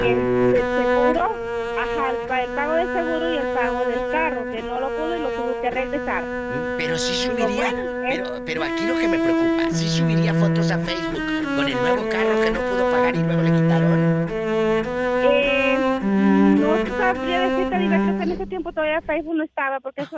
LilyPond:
\new Staff \with { instrumentName = "cello" } { \time 4/4 \tempo 4 = 105 b,4 b4 ais2 | b1 | ais2 b2~ | b2. e'4~ |
e'4 e2 e'8 dis'8 | cis'8 b8 a4 b4 e4~ | e4 a4 b4 c'4 | g4 a8 b8 c'4 g4 | }